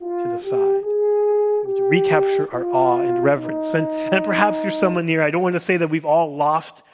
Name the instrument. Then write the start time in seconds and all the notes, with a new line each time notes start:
horn
0.00 F4
0.42 G4
0.82 G#4
1.64 G4
2.52 F4
3.33 D#4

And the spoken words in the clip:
to the side. We need to recapture our awe and reverence. And, and perhaps you're someone near, I don't want to say that we've all lost